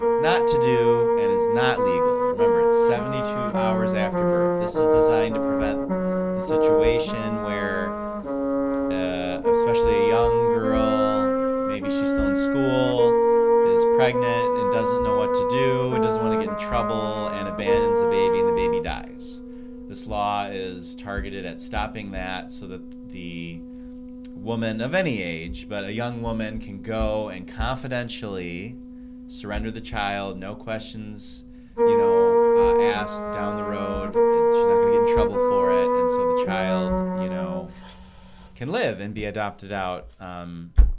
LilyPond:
\new Staff \with { instrumentName = "bassoon" } { \time 4/4 \tempo 4 = 51 ais4. b8 ais8 gis8 fis8 f8 | dis8 cis8 fis8 dis8 gis4 cis4 | ais4 c'4 cis'4 ais4 | b4. a8 gis4 ais4 |
b1~ | b1~ | b2. ais4 | gis4 ais4 b4 fis4 | }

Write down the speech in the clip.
not to do and is not legal. Remember, it's 72 hours after birth. This is designed to prevent the situation where, uh, especially a young girl, maybe she's still in school, is pregnant and doesn't know what to do and doesn't want to get in trouble and abandons the baby and the baby dies. This law is targeted at stopping that so that the woman of any age, but a young woman can go and confidentially surrender the child, no questions, you know, uh, asked down the road. Uh, She's not going to get in trouble for it, and so the child, you know, can live and be adopted out um,